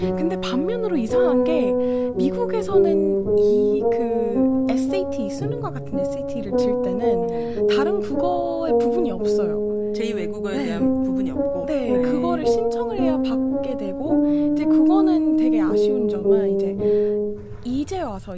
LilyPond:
\new Staff \with { instrumentName = "tuba" } { \time 4/4 \tempo 4 = 111 fis2 b2 | fis4 g4 gis4 ais4 | c'4 cis'4 cis4 cis'4 | b4 ais4 gis4 cis'4 |
ais4 gis2. | c'4 cis'4 b4 ais4 | c'4 cis'4 d'4 dis'4~ | dis'4 gis4 g4 gis4 | }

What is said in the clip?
근데 반면으로 이상한 게 미국에서는 이그 SAT 수능과 같은 SAT를 칠 때는 네. 다른 국어의 부분이 없어요. 제2 외국어에 네. 대한 부분이 없고 네, 그거를 신청을 해야 받게 되고 이제 그거는 되게 아쉬운 점은 이제 이제 와서